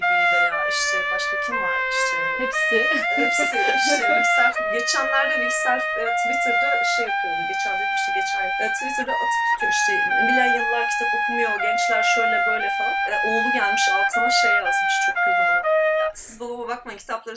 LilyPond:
\new Staff \with { instrumentName = "trumpet" } { \time 4/4 \tempo 4 = 119 f''4 d''2 c''4~ | c''4 dis''4 f''4 g''4 | f''4 dis''2. | f''2 g''2~ |
g''4. gis''8 ais''4 gis''4 | g''4 gis''2 f''4~ | f''4 g''4 gis''4 g''4 | f''4 g''4 f''4 dis''4 | }